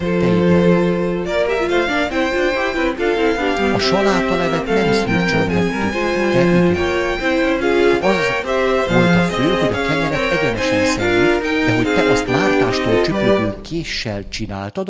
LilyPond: <<
  \new Staff \with { instrumentName = "violin" } { \time 4/4 \tempo 4 = 142 c''2. d''8 e''8 | f''4 g''2 f''4~ | f''4 e''2 f''4 | g''4 gis''2. |
g''2 f''4 g''4 | e''4 f''4 dis''4 f''4 | g''4 gis''4 f''4 g''4 | f''4 g''4 dis''4 d''4 | }
  \new Staff \with { instrumentName = "violin" } { \time 4/4 a'2. ais'4 | c''8 d''8 c''4. b'8 a'4 | g'2. a'4 | ais'4 gis'8 ais'8 c''2 |
cis''4 c''4 gis'4 cis''4 | c''2 dis''4 cis''4~ | cis''4 c''4 ais'2 | gis'4 g'4. a'8 b'4 | }
  \new Staff \with { instrumentName = "viola" } { \time 4/4 f'2.~ f'8 g'16 f'16~ | f'8 d'8 e'8 f'8 g'8 e'8 f'8 e'8 | d'8 b8 c'2.~ | c'2 f'2~ |
f'4 e'4 f'4 ais'4 | g'4 gis'2. | ais'4 dis'4 f'4 dis'4~ | dis'4 d'4 dis'8 f'8 g'4 | }
  \new Staff \with { instrumentName = "cello" } { \time 4/4 f2. ais4 | a8 ais8 c'8 d'8 e'8 c'8 d'8 c'8 | b8 g8 c'4. ais8 a8 g8 | f8 e8 f8 g8 gis8 g8 f4 |
ais4 c'8 cis'4. ais4 | c'4 f4 c'4 cis'4 | c'8 ais8 c'4 d'4 dis'4 | c'4 b4 c'4 g4 | }
>>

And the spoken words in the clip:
te igen. A salátalevet nem szürcsölhettük, te igen. Az volt a fő, hogy a kenyeret egyenesen szeljük, de hogy te azt mártástól csöpögő késsel csináltad,